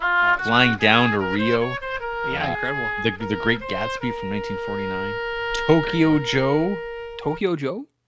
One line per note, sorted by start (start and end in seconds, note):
0.00 0.37 F4
0.37 0.77 F#4
0.79 1.19 G#4
1.19 1.37 A#4
1.37 1.57 C5
1.60 1.80 C#5
1.81 2.00 C5
2.00 2.39 A#4
2.39 3.19 G#4
3.19 3.59 A#4
3.60 4.00 C5
4.00 7.40 A#4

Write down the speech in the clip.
Oh, Flying great. Down to Rio, Yeah, uh, incredible. The The Great Gatsby from 1949, Tokyo. Joe, Tokyo Joe.